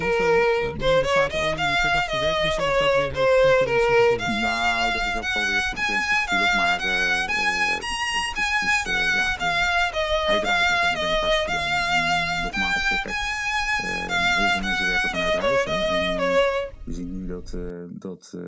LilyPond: \new Staff \with { instrumentName = "violin" } { \time 4/4 \tempo 4 = 115 ais'4. c''8 cis''8 dis''8 f''4 | dis''4 cis''4 c''4 ais'4 | f''2 fis''4 gis''4 | f''4 fis''4 gis''4 ais''4 |
gis''4 fis''4 f''4 dis''4 | f''4 dis''4 f''2 | g''4 gis''2 f''4 | fis''4 dis''8 cis''8 dis''4 cis''4 | }